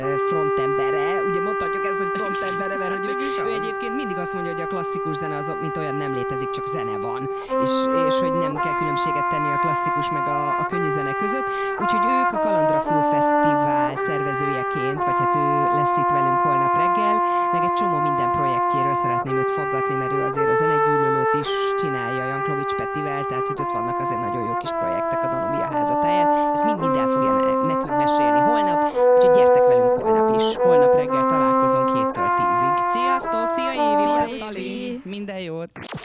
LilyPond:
\new Staff \with { instrumentName = "trombone" } { \time 4/4 \tempo 4 = 56 g'1~ | g'2. c'4 | f'2 g'4 f'8 dis'8 | d'4 g'4 f'2~ |
f'2 g'4 a'4 | g'2 f'4 e'4 | d'4 c'4 d'4 b4 | a8 b8 c'4 f'4 e'8 d'8 | }